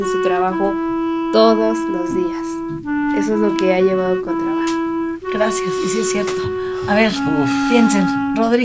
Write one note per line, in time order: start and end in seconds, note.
0.00 0.45 F#4
0.48 2.83 E4
2.83 3.29 D4
3.29 3.77 E4
3.77 4.23 F#4
4.23 5.18 E4
5.21 7.09 F#4
7.09 8.50 C#4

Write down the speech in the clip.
en su trabajo todos los días. Eso es lo que ha llevado con trabajo. Gracias, y sí es cierto. A ver, Uf. piensen, Rodri,